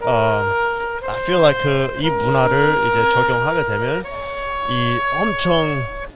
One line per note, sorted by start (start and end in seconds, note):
0.00 1.01 A#4
1.01 2.02 C5
2.02 4.03 A#4
4.03 6.06 C#5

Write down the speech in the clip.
어 I feel like 그이 문화를 이제 적용하게 되면 이 엄청